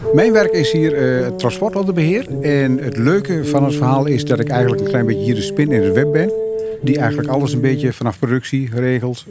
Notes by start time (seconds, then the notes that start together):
0.03 A3
1.13 F#3
2.30 C#3
3.40 D3
4.54 G3
5.66 A3
6.82 D3